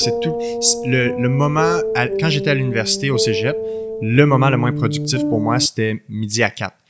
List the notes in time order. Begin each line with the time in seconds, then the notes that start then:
0.00 A#3
1.03 B3
1.56 A3
2.07 G3
3.10 A3
4.15 D3
5.13 D4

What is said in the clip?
C'est tout le, moment, quand j'étais à l'université au cégep, le moment le moins productif pour moi, c'était midi à 4.